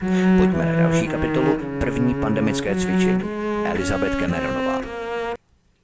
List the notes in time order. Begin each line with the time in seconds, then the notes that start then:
0.01 F#3
0.52 E3
1.06 D#3
1.59 C#3
2.66 F#3
3.22 G#3
3.77 C#4
4.29 C4
4.83 A#3